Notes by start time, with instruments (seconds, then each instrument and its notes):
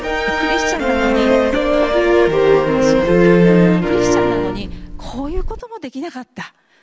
0.00 cello D#4, viola D#4, violin A#4 G5
0.76 cello A3, viola C4, violin C5 F5
1.13 violin D#5
1.51 cello A#3, viola D4, violin D5
1.92 viola F4, violin A#4
2.27 cello D#3, viola G4, violin C5
2.65 viola C4
3.06 cello F3, viola F4, violin A4
3.44 viola D#4
3.79 cello A#2, viola D4, violin F4 A#4